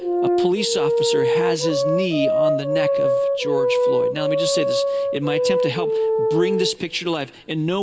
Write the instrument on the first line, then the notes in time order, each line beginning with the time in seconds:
horn
0.00 F4
0.55 A#4
1.60 B4
1.68 C#5
2.10 D#5
2.61 C#5
3.38 B4
4.14 C#5
5.21 B4
5.73 A4